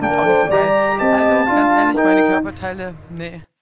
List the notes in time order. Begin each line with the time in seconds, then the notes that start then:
0.00 A#3 D4 A#4 G5
0.22 A3 C5
0.46 G3 G4 D5 A#5
0.97 C4 D#5 A5
1.45 D4 F4 F5
1.94 D#4 A#4 G5